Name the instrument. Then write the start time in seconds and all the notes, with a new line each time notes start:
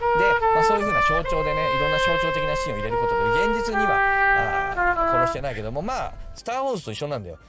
oboe
0.00 A#4
0.40 A4
0.79 D5
1.24 C5
2.89 A#4
3.72 G4
4.75 F4
4.94 E4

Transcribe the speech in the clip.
で、まあ、そういうふうな象徴でねいろんな象徴的なシーンを入れることで現実にはあ殺してないけどもまあ「スター・ウォーズ」と一緒なんだよ。